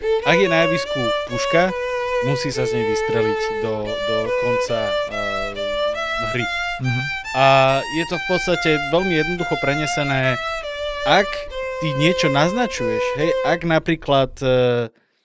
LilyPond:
\new Staff \with { instrumentName = "violin" } { \time 4/4 \tempo 4 = 141 a'8 b'8 cis''4 d''4 cis''4 | b'2 a'2~ | a'4 d''4 b'4 d''4 | e''4 d''4 e''4 f''4 |
g''4 a''4 ais''4 g''4 | f''4 g''4 f''2 | e''4 d''2 c''4~ | c''2 b'4 c''4 | }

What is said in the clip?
ak je na javisku puška, musí sa z nej vystreliť do, do konca uh, hry. Mm-hmm. A je to v podstate veľmi jednoducho prenesené, ak ty niečo naznačuješ, hej, ak napríklad uh,